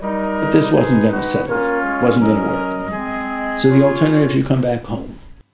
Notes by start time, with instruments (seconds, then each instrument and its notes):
0.00 bassoon G3, clarinet D#4, oboe A#4, flute D#5
0.74 bassoon G#3, oboe G#4, flute B4
1.11 oboe F#4
1.46 bassoon A#3, clarinet C#4, oboe F4, flute C#5
1.82 bassoon G#3
2.17 bassoon F#3, oboe A#4, flute D#5
2.91 bassoon G#3, clarinet C4, oboe G#4
3.66 bassoon C#3, clarinet F4, flute C#5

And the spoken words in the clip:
But this wasn't going to settle, wasn't going to work. Mm-hmm. So the alternative is you come back home.